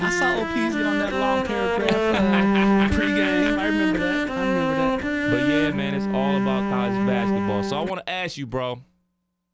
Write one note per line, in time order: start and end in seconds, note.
0.00 0.36 F4
0.40 0.71 E4
0.71 1.07 D4
1.10 1.45 C4
1.45 1.80 A#3
1.80 2.16 A3
2.17 2.88 G3
2.89 3.59 D4
3.59 3.95 D#4
3.98 4.27 D4
4.27 4.99 C4
5.02 5.72 D4
5.72 7.86 G3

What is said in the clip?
I saw OPZ on that long paragraph uh, pregame. I remember that. I remember that. But yeah, man, it's all about college basketball. So I want to ask you, bro.